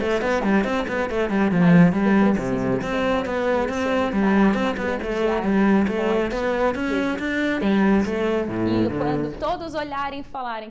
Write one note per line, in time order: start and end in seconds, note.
0.00 0.21 A3
0.21 0.42 B3
0.42 0.64 G3
0.64 0.86 C4
0.87 1.09 B3
1.09 1.29 A3
1.29 1.51 G3
1.51 1.92 F3
1.92 2.36 G3
2.37 2.81 C3
2.81 3.25 C4
3.25 3.68 B3
3.68 4.12 C4
4.12 4.54 G3
4.54 4.75 C4
4.76 4.98 B3
5.02 5.42 A3
5.42 5.86 G3
5.87 6.31 A3
6.31 6.74 B3
6.75 7.18 C#4
7.18 7.61 D4
7.61 8.04 G3
8.05 8.48 A3
8.48 8.89 A2
8.89 9.32 D3